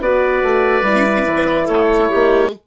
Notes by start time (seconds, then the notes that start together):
0.00 B3 F#4 B4 D5
0.42 A3
0.82 G3 E4
1.26 E3
1.65 A3 A4 C#5
2.09 A#3 G4